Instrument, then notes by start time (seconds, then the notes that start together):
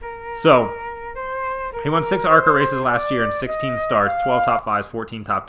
flute
0.01 A#4
1.15 C5
1.72 A#4
2.28 C5
2.86 D5
3.45 D#5
4.03 F5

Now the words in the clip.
So he won six ARCA races last year in 16 starts, 12 top fives, 14 top